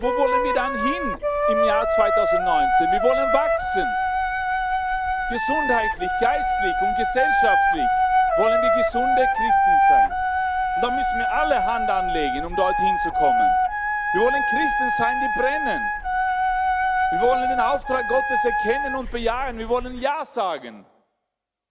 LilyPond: \new Staff \with { instrumentName = "flute" } { \time 4/4 \tempo 4 = 101 b'4 cis''4 d''4 e''4 | fis''4 e''4 fis''2~ | fis''4 a''4 fis''2 | g''4 fis''4 e''4 fis''8 g''16 a''16 |
g''4 fis''2.~ | fis''4 gis''4 fis''4 gis''4~ | gis''2. fis''4~ | fis''2 gis''2 | }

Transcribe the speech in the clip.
Wo wollen wir dann hin im Jahr 2019? Wir wollen wachsen. Gesundheitlich, geistlich und gesellschaftlich wollen wir gesunde Christen sein. Und da müssen wir alle Hand anlegen, um dorthin zu kommen. Wir wollen Christen sein, die brennen. Wir wollen den Auftrag Gottes erkennen und bejahen. Wir wollen Ja sagen.